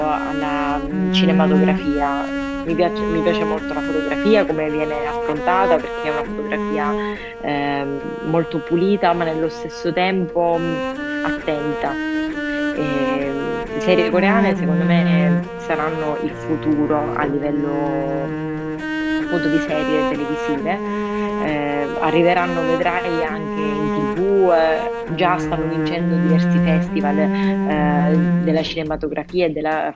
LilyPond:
\new Staff \with { instrumentName = "cello" } { \time 4/4 \tempo 4 = 67 cis'4 fis4 cis'4 gis4 | cis'4 ais4 b8 ais8 gis4 | ais2.~ ais8. c'16~ | c'16 d'8 ais8 dis'8 d'8 c'8 ais8 a8 g16~ |
g16 f4 ais4 ais,4 dis8.~ | dis4 dis'8 d'8 c'8 ais8 gis4 | ais4 c'8 ais8 gis4 ais4 | dis4 f4 g4 f4 | }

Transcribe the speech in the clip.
alla cinematografia. Mi piace, mi piace molto la fotografia, come viene affrontata, perché è una fotografia eh, molto pulita, ma nello stesso tempo attenta. E, ehm, serie coreane secondo me saranno il futuro a livello appunto di serie televisive eh, arriveranno, vedrai, anche in tv, eh, già stanno vincendo diversi festival eh, della cinematografia e della